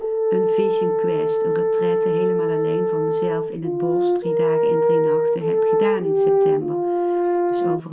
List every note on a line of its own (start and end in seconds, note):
0.00 3.60 A4
3.62 4.22 F4
4.22 5.41 A#4
5.41 6.00 A4
6.00 6.60 G4
6.61 7.80 F4